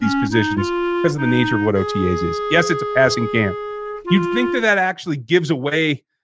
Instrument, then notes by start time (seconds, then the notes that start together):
clarinet
0.00 C#4
0.30 D#4
0.56 F4
1.15 D#4
1.72 G#4
4.05 F4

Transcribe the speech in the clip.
these positions because of the nature of what OTAs is. Yes, it's a passing camp. You'd think that that actually gives away,